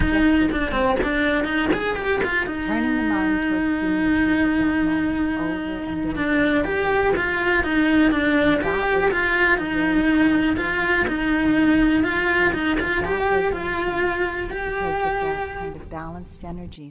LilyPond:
\new Staff \with { instrumentName = "cello" } { \time 4/4 \tempo 4 = 122 dis'4 d'8 c'8 d'4 dis'8 gis'8 | g'8 f'8 dis'2.~ | dis'1~ | dis'8 d'4 g'4 f'4 dis'8~ |
dis'8 d'4 g'4 f'4 dis'8~ | dis'4. f'4 dis'4.~ | dis'8 f'4 dis'8 f'8 g'4 f'8~ | f'4. g'2~ g'8 | }